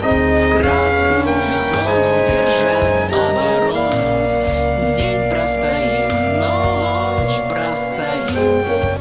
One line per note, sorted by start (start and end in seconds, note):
0.00 0.64 C4
0.00 0.61 D#4
0.00 1.23 G#4
0.00 0.62 D#5
0.61 1.85 C#4
0.61 1.24 C#4
0.61 1.23 F5
1.23 1.85 A#3
1.23 1.84 A#4
1.23 1.86 G5
1.84 3.09 G#3
1.84 3.10 D#4
1.84 3.07 C5
1.84 3.09 G#5
3.09 3.41 G3
3.09 8.97 A#4
3.09 3.70 D#5
3.09 3.70 A#5
3.42 3.71 G#3
3.71 8.34 A#3
3.71 8.05 D5
3.71 8.34 F5
8.05 8.33 C#5
8.33 8.65 G#3
8.33 8.64 C5
8.33 8.96 G5
8.66 8.97 A#3
8.66 8.97 C#5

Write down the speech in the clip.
В красную зону держать оборону. Простоим, ночь простоим.